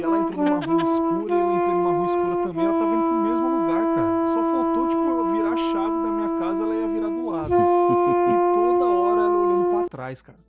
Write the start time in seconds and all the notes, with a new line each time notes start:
0.00 E4
0.33 D4
0.63 E4
1.24 F4
2.50 E4
7.44 F4